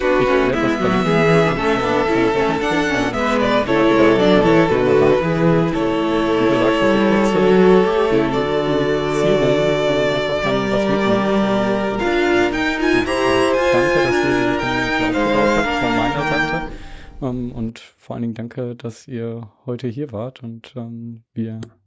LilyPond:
<<
  \new Staff \with { instrumentName = "violin" } { \time 4/4 \tempo 4 = 115 b'4 e''2.~ | e''4 fis''4 e''8 d''8 cis''4 | d''8 cis''8 b'2 cis''4~ | cis''1 |
d''1~ | d''2. f''4 | g''8 gis''8 ais''4 gis''2 | g''4 f''2 g''4 | }
  \new Staff \with { instrumentName = "violin" } { \time 4/4 fis'4 e'8 fis'8 gis'4 a'4~ | a'2 b'4 a'4~ | a'2 gis'4 a'4~ | a'1~ |
a'1 | ais'1~ | ais'4 c''2 ais'4~ | ais'4 c''4 ais'2 | }
  \new Staff \with { instrumentName = "viola" } { \time 4/4 d'8 cis'8 b4. cis'16 d'16 cis'8 d'8 | e'8 cis'8 d'8 cis'8 b4 e'4 | d'8 e'8 fis'4 e'2~ | e'2 fis'4 g'8 e'8 |
fis'1 | g'2. f'4 | dis'8 f'8 g'4 f'2 | dis'2 d'4 ais4 | }
  \new Staff \with { instrumentName = "cello" } { \time 4/4 b8 a8 gis8 fis8 e4 a8 b8 | cis'8 a8 d'4 gis4 a8 gis8 | fis8 e8 d4 e4 a4~ | a4 g4 fis4 a4 |
d1 | g2. d'4 | dis'4 e'4 f'4 d'4 | dis'4 gis4 ais4 dis4 | }
>>